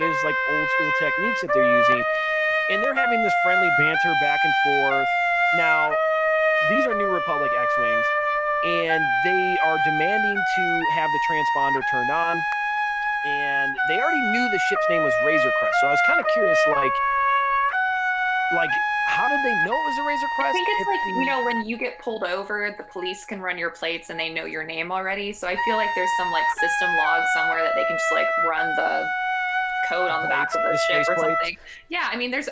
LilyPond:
\new Staff \with { instrumentName = "trumpet" } { \time 4/4 \tempo 4 = 61 c''4. d''8 dis''4 f''4 | g''4 f''4 dis''4 d''4~ | d''4 g''4. fis''8 ais''4 | gis''2 fis''4 dis''4 |
f''8 dis''8 cis''4 fis''4 gis''4 | ais''2 gis''2~ | gis''2 ais''4 gis''8 fis''8 | e''4 fis''2 e''4 | }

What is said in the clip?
is like old school techniques that they're using and they're having this friendly banter back and forth. Now, these are New Republic X Wings, and they are demanding to have the transponder turned on. And they already knew the ship's name was Razor Crest. So I was kind of curious, like, like how did they know it was a Razor Crest? I think it's if like, the- you know, when you get pulled over, the police can run your plates and they know your name already. So I feel like there's some like system log somewhere that they can just like run the code on the back of the, the ship or plates? something. Yeah, I mean there's